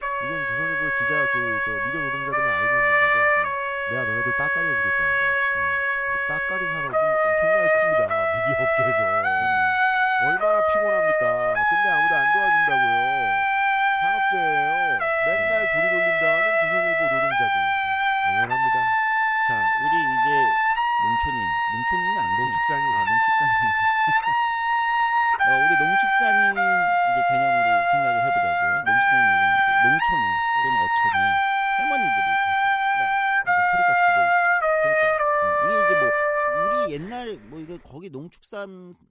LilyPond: \new Staff \with { instrumentName = "trumpet" } { \time 4/4 \tempo 4 = 52 cis''2 d''4 cis''4~ | cis''2 dis''4 e''4 | fis''4 dis''4 gis''4 g''4~ | g''4 e''2 g''4 |
a''2 ais''2 | a''4 ais''4 g''4 f''4~ | f''4 g''4 ais''4 g''4~ | g''4 f''4 dis''8 d''4. | }